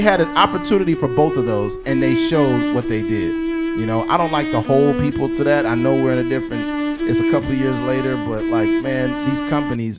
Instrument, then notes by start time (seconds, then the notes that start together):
viola
0.00 D4
0.91 F#4
1.87 E4
2.32 D4
2.82 E4
4.17 D#4
4.64 B3
5.11 E4
6.51 D4
6.99 E4
7.42 D4
8.40 E4
8.83 D4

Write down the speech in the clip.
had an opportunity for both of those, and they showed what they did. You know, I don't like to hold people to that. I know we're in a different. It's a couple of years later, but like, man, these companies